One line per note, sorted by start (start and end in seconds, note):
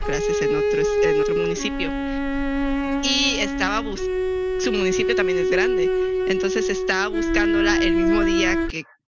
0.01 1.57 G#4
1.57 3.94 C#4
3.96 7.12 F#4
7.12 8.70 E4